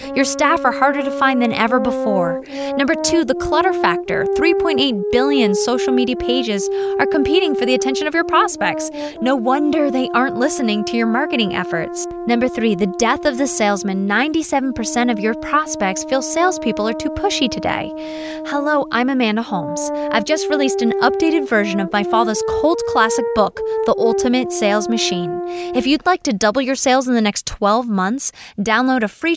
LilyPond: \new Staff \with { instrumentName = "horn" } { \time 4/4 \tempo 4 = 74 cis'2 c'4 cis'8 dis'8 | f'4 g'4 gis'4 g'8 f'8 | g'2 f'8 dis'8 d'16 e'16 f'8~ | f'1~ |
f'2 dis'2~ | dis'1 | d'4 g'4. e'8 f'8 a'8 | ais'4 a'8 g'8 f'2 | }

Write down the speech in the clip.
Your staff are harder to find than ever before. Number two, the clutter factor. 3.8 billion social media pages are competing for the attention of your prospects. No wonder they aren't listening to your marketing efforts. Number three, the death of the salesman. 97% of your prospects feel salespeople are too pushy today. Hello, I'm Amanda Holmes. I've just released an updated version of my father's cult classic book, The Ultimate Sales Machine. If you'd like to double your sales in the next 12 months, download a free